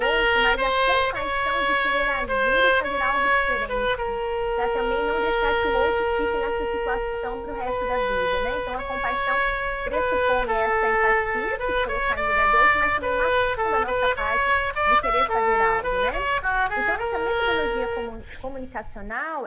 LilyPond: \new Staff \with { instrumentName = "oboe" } { \time 4/4 \tempo 4 = 106 ais'4 c''4 cis''2 | c''4 cis''4. b'8 ais'4~ | ais'1~ | ais'4. b'2 cis''8~ |
cis''4. b'4 a'4.~ | a'8 b'8 cis''8 d''4. b'4 | a'8 b'8 cis''4 d''8 e''8 a'4 | b'8 cis''8 fis'8 gis'8 ais'2 | }